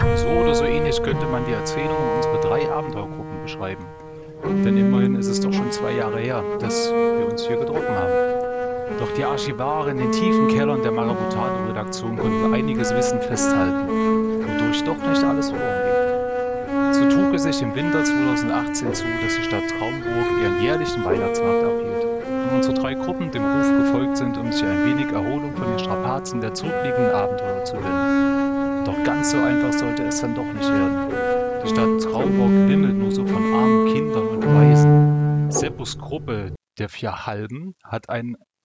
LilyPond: \new Staff \with { instrumentName = "double bass" } { \time 4/4 \tempo 4 = 54 ais4 dis2. | g4 gis4 ais4 b4 | gis4 a4 fis4 a8 b8 | cis'8 a8 d'8 cis'8 b4 cis'4 |
d'4 e'4 f'4 ais4 | c'4 cis'4 d'4 fis4 | b4 cis'4 d'4. cis'8 | b8 a8 g4 a4 d4 | }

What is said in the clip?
So oder so ähnlich könnte man die Erzählung um unsere drei Abenteuergruppen beschreiben. Denn immerhin ist es doch schon zwei Jahre her, dass wir uns hier getroffen haben. Doch die Archivare in den tiefen Kellern der Marabutado-Redaktion konnten einiges Wissen festhalten, wodurch doch nicht alles verloren ging. So trug es sich im Winter 2018 zu, dass die Stadt Traumburg ihren jährlichen Weihnachtsmarkt abhielt und unsere drei Gruppen dem Ruf gefolgt sind, um sich ein wenig Erholung von den Strapazen der zurückliegenden Abenteuer zu gönnen. Doch ganz so einfach sollte es dann doch nicht werden. Die Stadt Traumburg wimmelt nur so von armen Kindern und Waisen. Seppus Gruppe der vier Halben hat ein